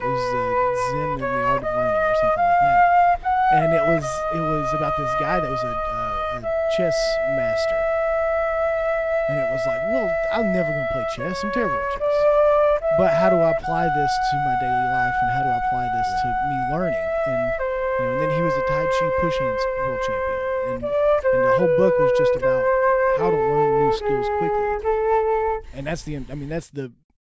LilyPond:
\new Staff \with { instrumentName = "flute" } { \time 4/4 \tempo 4 = 75 b'4. cis''8 dis''4 f''4 | fis''8 e''8 dis''2. | e''1~ | e''2 cis''4 d''4 |
e''4 fis''2.~ | fis''4 e''4 c''2~ | c''2 d''8 c''8 b'4 | c''4 a'4 gis'4 a'4 | }